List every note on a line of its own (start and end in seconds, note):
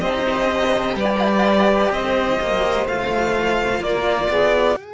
0.00 0.95 C4
0.00 2.87 G4
0.00 0.96 C5
0.00 0.95 D#5
0.95 1.90 G3
0.95 1.92 B4
0.95 1.91 D5
1.90 2.38 C4
1.90 3.83 C5
1.90 2.87 D#5
2.41 2.86 A#3
2.86 3.80 A3
2.86 4.76 F4
2.86 3.83 F5
3.80 4.27 A#3
3.80 4.28 A#4
3.80 4.76 D5
4.28 4.76 B3
4.28 4.76 G#4